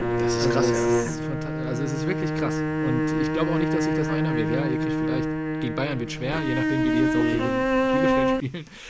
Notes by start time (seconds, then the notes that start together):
0.00 A#2
1.06 D#3
6.34 D#4
7.39 C4